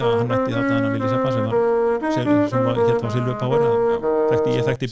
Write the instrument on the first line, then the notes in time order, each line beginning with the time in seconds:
bassoon
0.00 A#3
0.28 C4
0.50 C#4
0.99 C4
1.50 A#3
2.00 D#4
2.24 D4
2.51 C4
2.75 A#3
3.02 G#3
3.49 A#3
4.00 D#3